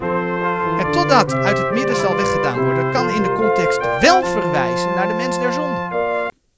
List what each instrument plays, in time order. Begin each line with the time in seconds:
0.00 tuba F3, trombone C4, horn A4, trumpet C5
0.43 trombone F4
0.62 tuba E3
0.82 tuba D3, trumpet D5
1.05 horn B4
1.26 tuba C3, trombone G4, horn C5, trumpet E5
1.70 tuba G3, trumpet D5
1.91 trombone F4
1.99 trombone E4
2.10 trombone F4, horn B4
2.52 tuba C3, trombone E4, horn G4, trumpet C5
2.94 tuba F3, trombone F4, horn A4
3.18 tuba G3, horn A#4
3.39 tuba A3, horn C5, trumpet F5
3.80 tuba A#3, horn D5, trumpet G5
4.00 tuba C4, trombone E4, horn C5
4.22 tuba F3, trombone F4, trumpet A5
5.90 tuba A#3, horn D5, trumpet F5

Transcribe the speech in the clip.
Het totdat uit het midden zal weggedaan worden, kan in de context wel verwijzen naar de mens der zonde.